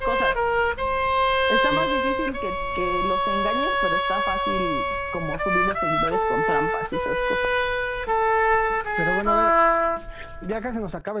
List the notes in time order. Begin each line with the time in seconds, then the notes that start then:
0.00 C5
0.35 A#4
0.77 C5
2.33 C#5
5.38 D5
5.74 E5
6.10 A4
6.92 B4
8.07 A4
8.84 G#4
9.24 E4